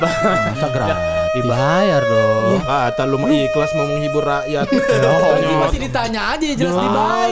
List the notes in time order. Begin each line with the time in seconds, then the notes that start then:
0.00 E5
0.55 D#5
1.56 C#5
2.61 D#5
4.66 C#5